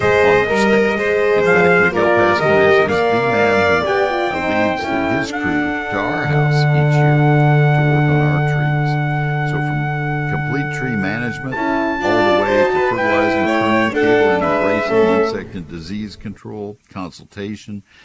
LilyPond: <<
  \new Staff \with { instrumentName = "trumpet" } { \time 4/4 \tempo 4 = 125 dis''2. f''4 | d''4 dis''4 f''2 | g''2. fis''4~ | fis''1~ |
fis''1~ | fis''1 | a''2. g''4~ | g''4 fis''4 e''2 | }
  \new Staff \with { instrumentName = "violin" } { \time 4/4 c''4 ais'4 c''2 | ais'2 d''2~ | d''4 c''4 a'2~ | a'1~ |
a'1~ | a'1~ | a'4 d''4 c''8 b'4. | cis''4 a'4 b'4 a'4 | }
  \new Staff \with { instrumentName = "horn" } { \time 4/4 gis'4 ais'4 gis'2 | f'4 g'4 ais'2 | g'8 f'8 dis'4 e'4 d'4~ | d'1~ |
d'1~ | d'1 | e'4 f'4 fis'4 e'4~ | e'4 d'2 cis'4 | }
  \new Staff \with { instrumentName = "double bass" } { \time 4/4 gis4 g4 gis4 f4 | ais4 dis4 ais2 | b4 c'4 cis'4 d'4~ | d'4 d2.~ |
d1~ | d1 | cis'4 d'4 dis'4 e'4 | a4 d'4 gis4 a4 | }
>>